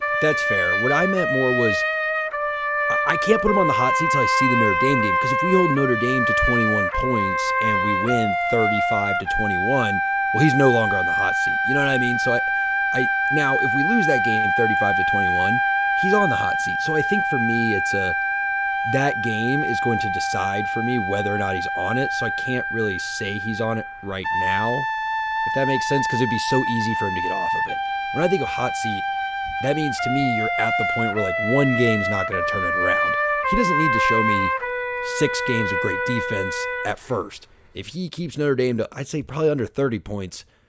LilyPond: \new Staff \with { instrumentName = "trumpet" } { \time 4/4 \tempo 4 = 52 d''4 dis''4 d''4 c''4~ | c''4 d''4 c''4 f''4 | g''1~ | g''1~ |
g''1~ | g''4 a''2. | g''2 f''4 e''4 | d''4 c''4 b'2 | }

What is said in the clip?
That's fair. What I meant more was I can't put him on the hot seat till I see the Notre Dame game because if we hold Notre Dame to 21 points and we win 35 to 21, well, he's no longer on the hot seat. You know what I mean? So I, I now if we lose that game 35 to 21, he's on the hot seat. So I think for me, it's a that game is going to decide for me whether or not he's on it. So I can't really say he's on it right now, if that makes sense, because it'd be so easy for him to get off of it. When I think of hot seat that means to me you're at the point where like one game's not going to turn it around. He doesn't need to show me six games of great defense at first. If he keeps Notre Dame to, I'd say probably under 30 points